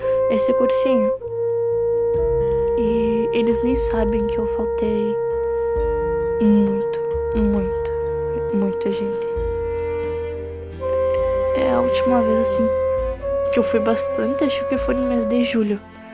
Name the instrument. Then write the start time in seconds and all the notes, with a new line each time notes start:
horn
0.00 C5
1.21 A#4
10.79 C5
13.19 C#5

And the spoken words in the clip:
esse cursinho. E eles nem sabem que eu faltei muito, muito, muita gente. É a última vez assim que eu fui bastante, acho que foi no mês de julho.